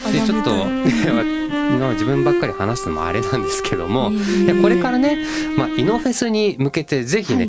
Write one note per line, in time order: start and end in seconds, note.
0.00 0.29 C4
0.30 0.60 D4
0.62 0.92 C4
0.92 1.49 D#4
1.49 1.80 D4
1.82 2.12 D#4
2.13 2.43 F4
2.43 4.25 G4
4.26 4.84 F4
4.84 6.04 D#4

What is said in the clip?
ちょっとまあ自分ばっかり話すのもあれなんですけどもいやこれからね、まあ、イノフェスに向けてぜひね、はい。